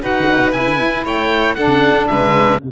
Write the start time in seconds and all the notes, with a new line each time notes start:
0.00 D#4 F#4 B4 F#5
0.52 E4 G#5
1.04 A3 C#5 G5
1.54 D4 A4 F#5
2.07 G#3 B4 E5